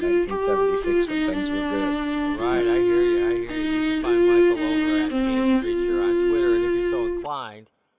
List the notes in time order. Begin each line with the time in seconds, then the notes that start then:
0.00 F4
0.29 G4
0.83 F4
1.07 D#4
1.32 D4
2.38 F4
3.49 D#4
4.05 F4
4.55 D#4
5.10 C4
5.62 F4